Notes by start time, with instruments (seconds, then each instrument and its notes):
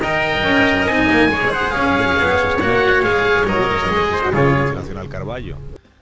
0.00 double bass D#4, cello A#4, trumpet D#5, oboe G5
0.43 double bass C#4
0.86 double bass C4, cello D#4, oboe G#5
1.10 double bass A#3
1.28 double bass G#3, cello G#4, trumpet C#5
1.52 trumpet C5, oboe F#5
1.70 double bass C#4, trumpet C#5, oboe F5
2.19 double bass B3
2.60 double bass A#3, cello F#4, oboe F#5
3.02 double bass G#3, cello G#4, oboe F5
3.46 double bass F#3, cello A#4, oboe D#5
3.89 double bass G#3, cello G#4
4.11 trumpet C5
4.21 cello F#4
4.32 double bass C#3, cello F4, trumpet G#4, oboe C#5